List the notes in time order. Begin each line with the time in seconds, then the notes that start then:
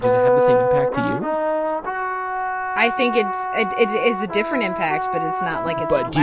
0.01 B3
0.92 C#4
1.22 D#4
1.85 F#4
4.29 E4
4.90 F#4
5.50 E4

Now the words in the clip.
Does it have the same impact to you? I think it's it, it is a different impact, but it's not like it's. but do